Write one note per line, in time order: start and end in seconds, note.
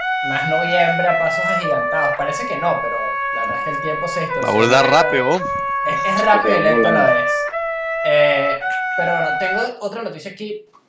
0.00 1.07 F#5
1.07 1.61 E5
1.62 2.16 D5
2.17 4.29 C#5
4.29 5.36 B4
5.38 6.42 C#5
6.42 7.49 D5
7.51 8.59 E5
8.60 9.66 F#5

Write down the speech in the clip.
más noviembre a pasos agigantados. Parece que no, pero la verdad es que el tiempo se Va a distorsiona. abordar rápido. Es, es rápido y lento a la vez. Eh, pero bueno, tengo otra noticia aquí